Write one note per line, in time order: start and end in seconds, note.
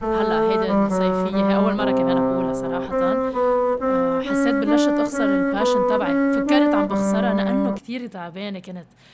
0.01 0.67 A3
0.67 0.89 G3
0.89 1.31 F#3
1.31 1.76 G3
1.76 2.87 C3
2.89 3.32 C4
3.32 3.77 B3
3.80 4.24 C4
4.24 4.65 C#4
4.65 5.09 D4
5.12 5.56 C#4
5.57 6.01 B3
6.01 6.45 C#4
6.45 6.88 D4
6.88 7.77 G3